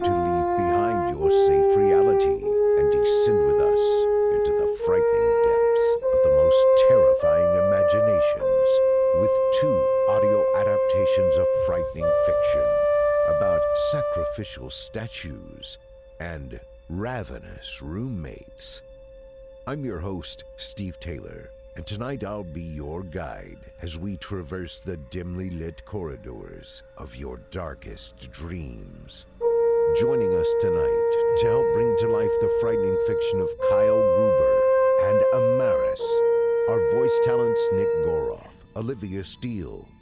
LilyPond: \new Staff \with { instrumentName = "horn" } { \time 4/4 \tempo 4 = 50 f'4 g'4 gis'2 | ais'4 c''4 d''4 c''4~ | c''2 d''2 | c''1~ |
c''1~ | c''1~ | c''8 ais'2.~ ais'8 | c''2 ais'2 | }